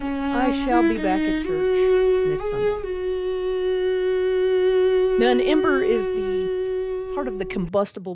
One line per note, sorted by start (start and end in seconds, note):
0.00 0.71 C#4
0.71 0.95 E4
0.96 1.44 D#4
1.44 2.39 F#4
2.39 2.83 G#4
2.83 7.63 F#4